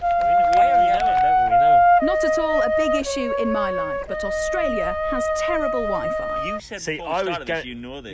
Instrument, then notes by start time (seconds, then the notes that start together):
flute
0.00 F5
0.98 F#5
1.49 F5
1.99 D#5
3.03 C#5
4.07 D#5